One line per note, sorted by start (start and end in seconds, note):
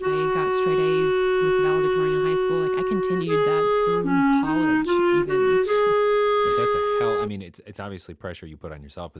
0.00 3.24 F#4
3.26 4.04 G#4
4.04 4.43 C#4
4.43 4.84 D#4
4.84 5.25 F4
5.26 5.65 F#4
5.65 7.27 G#4